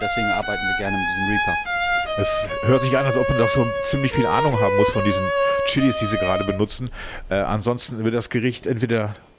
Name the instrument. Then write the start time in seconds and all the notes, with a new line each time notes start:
violin
0.00 F5
0.41 F#5
0.84 G#5
1.65 F5
2.05 D#5
2.48 C#5
4.11 A#4
4.53 B4
4.93 C#5
5.77 D#5